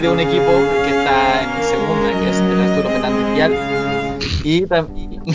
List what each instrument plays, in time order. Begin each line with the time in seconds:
0.00 cello C#3, viola C#4, violin G#4 F5
0.74 cello C#4
1.08 cello C4
1.42 cello A#3, violin A#4
1.77 cello G#3
2.11 cello F#3, violin D#5
2.82 cello G#3, viola C4, violin G#4
3.50 cello C#3, viola G#3, violin F5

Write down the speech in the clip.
de un equipo que está en segunda, que es el Arturo Fernández Vial. Y,